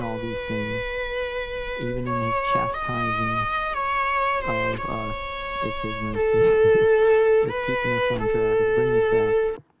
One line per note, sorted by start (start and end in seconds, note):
0.00 2.05 B4
2.06 2.74 C#5
2.74 3.73 D#5
3.73 4.41 C#5
4.41 4.75 C5
4.78 6.14 C#5
6.14 7.49 A4
7.49 8.17 B4
8.19 9.55 A4